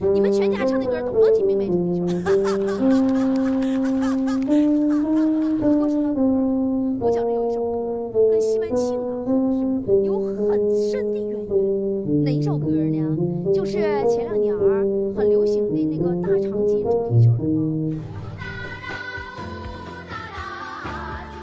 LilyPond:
\new Staff \with { instrumentName = "tuba" } { \time 4/4 \tempo 4 = 107 g4 c'8 b8 a8 g8 f4 | g4 c'2. | d'4 dis'4 d'4 c'4~ | c'8 ais2 a4 b8~ |
b8 c'4 g4 gis4.~ | gis8 g4 d4 dis4 f8 | g8 gis8 ais8 gis8 g4 gis4 | dis8 f8 g8 gis8 ais8 ais,8 dis4 | }